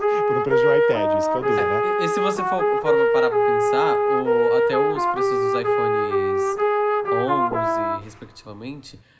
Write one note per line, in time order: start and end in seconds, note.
0.00 0.47 G#4
0.49 0.94 A#4
0.94 1.41 D#4
1.42 2.35 G#4
2.36 2.58 F#4
2.58 2.82 G#4
2.85 3.31 A#4
3.31 4.25 G#4
4.25 4.72 A#4
4.72 4.95 G#4
4.95 5.16 F4
5.16 5.63 G4
5.63 6.10 G#4
6.10 6.56 G4
6.57 7.04 G#4
7.04 7.27 G4
7.27 7.51 F4
7.53 8.00 E4